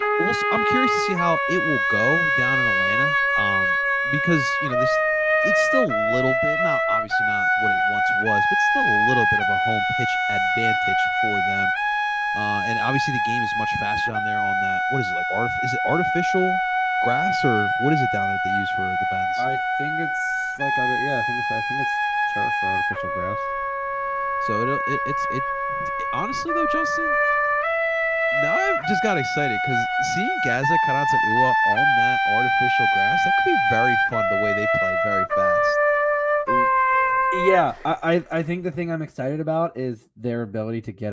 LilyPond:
\new Staff \with { instrumentName = "trumpet" } { \time 4/4 \tempo 4 = 51 gis'4 cis''2. | dis''4 e''4 fis''4 gis''4 | fis''2 gis''2 | fis''1~ |
fis''4. gis''2 cis''8~ | cis''2~ cis''8 d''4 e''8~ | e''8 fis''4. a''4 g''4~ | g''4 e''4 d''4 c''4 | }